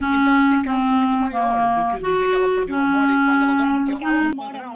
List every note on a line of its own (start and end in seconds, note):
0.00 0.65 C#4
0.65 1.31 C4
1.31 1.98 A#3
2.01 2.67 F#4
2.67 4.01 C#4
4.01 4.33 D#4